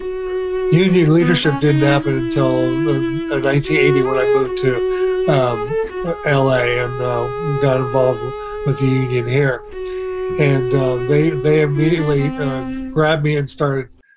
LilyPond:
\new Staff \with { instrumentName = "viola" } { \time 4/4 \tempo 4 = 148 fis'2. b8 cis'8 | dis'4 e'2.~ | e'4 fis'4 gis'4 fis'4~ | fis'4. gis'8 a'8 fis'8 gis'4~ |
gis'1~ | gis'1 | fis'1~ | fis'4 e'8 d'8 c'2 | }